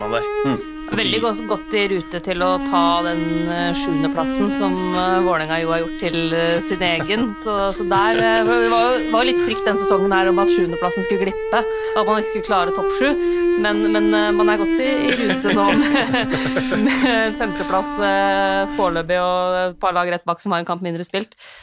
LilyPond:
\new Staff \with { instrumentName = "viola" } { \time 4/4 \tempo 4 = 101 gis'4 dis'2. | cis'4 dis'4 cis'4 c'8 cis'8 | dis'8 f'8 dis'2.~ | dis'4 f'2 dis'8 f'8 |
g'4 f'4 ais'4 a'4~ | a'4 g'4 f'4 e'4 | f'8 e'8 d'8 c'8 d'4 c'4~ | c'4 d'2. | }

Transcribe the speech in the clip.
man der. Mm. Veldig godt, godt i rute til å ta den uh, sjuendeplassen som uh, Vålerenga jo har gjort til eh, sin egen. Så, så der eh, Det var jo litt frykt den sesongen her om at sjuendeplassen skulle glippe, at man ikke skulle klare topp sju, men, men eh, man er godt i, i rute nå med, med en femteplass foreløpig og et par lag rett bak som har en kamp mindre spilt.